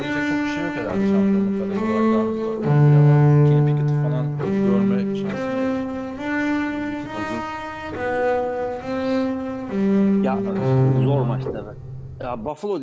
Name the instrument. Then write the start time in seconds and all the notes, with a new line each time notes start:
double bass
0.00 D4
0.90 G3
1.76 A3
2.64 D3
4.43 G3
5.32 C4
6.18 D4
7.05 D#4
7.95 B3
8.81 C4
9.69 G3
10.58 C3